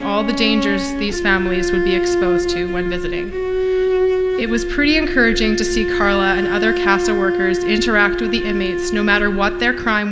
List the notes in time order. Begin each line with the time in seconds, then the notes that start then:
0.00 C#4
1.11 F4
3.31 F#4
4.43 F4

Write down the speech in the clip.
all the dangers these families would be exposed to when visiting. It was pretty encouraging to see Carla and other CASA workers interact with the inmates, no matter what their crime